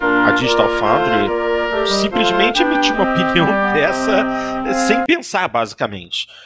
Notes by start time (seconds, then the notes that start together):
0.00 A#2 D4 F4 A#4
0.39 A#3 F4 A#4 D5
0.82 A3 C5 F5
1.25 A#3 A#4 D5
1.70 A3 G4
1.87 G3 D#5
2.10 A3 F4 C5 F5
2.53 B3 D4 G4 G5
2.94 C4 D#5
3.38 G3 D5
3.60 B3
3.77 C3 C4 D#5
4.64 C4 G#4 F5